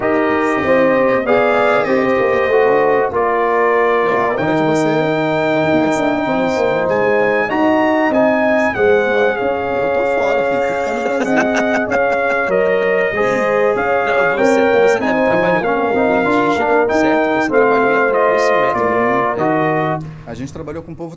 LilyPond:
<<
  \new Staff \with { instrumentName = "trumpet" } { \time 4/4 \tempo 4 = 96 dis''2 f''4 dis''4~ | dis''4 d''2 g''4~ | g''2. gis''4 | ais''4 gis''4 fis''4 f''4~ |
f''2 fis''4 f''4 | dis''2 f''4 g''4 | gis''4 f''2 g''4 | f''4 dis''4 d''4 dis''4 | }
  \new Staff \with { instrumentName = "horn" } { \time 4/4 ais'4 c''4 d''4 c''4~ | c''4 ais'2.~ | ais'2 c''2 | dis''2 c''4 cis''4~ |
cis''2 dis''4 cis''4~ | cis''4 c''4 cis''2 | c''4 ais'2. | c''2 ais'2 | }
  \new Staff \with { instrumentName = "trombone" } { \time 4/4 g'2 gis'4 g'4 | fis'4 f'2 dis'4~ | dis'1 | fis'4 dis'4 gis'2~ |
gis'1 | ais'4 gis'2 ais'4 | dis'4 cis'8 dis'8 f'8 d'8 dis'4 | c'4 f'2 fis'4 | }
  \new Staff \with { instrumentName = "tuba" } { \time 4/4 dis'4 c'4 b4 c'8 ais8 | a4 ais2 dis4~ | dis4 dis'8 d'8 c'8 ais8 gis4 | dis'4 c'4 gis4 cis'4~ |
cis'2 c'4 cis'4 | fis4 gis4 cis'4 c'8 ais8 | c'8 f8 ais8 c'8 d'8 ais8 dis'4 | a2 ais4 dis4 | }
>>